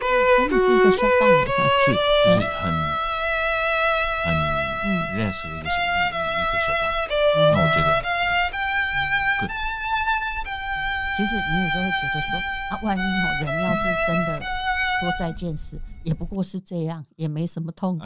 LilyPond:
\new Staff \with { instrumentName = "violin" } { \time 4/4 \tempo 4 = 125 b'4 fis'4 b'4 cis''4 | d''4 e''2.~ | e''2.~ e''8. f''16~ | f''8. e''2 d''4 e''16~ |
e''8. f''4 g''2 a''16~ | a''4.~ a''16 g''2~ g''16~ | g''2. fis''4 | e''2 fis''2 | }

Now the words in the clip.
哇，真的是一个 shutdown 哎哈，是就是很 很嗯。rest 的一个一一一个 shutdown，那我觉得 OK，嗯，good，对呀，其实你有时候会觉得说啊，万一吼人要是真的说再见时，也不过是这样，也没什么痛苦。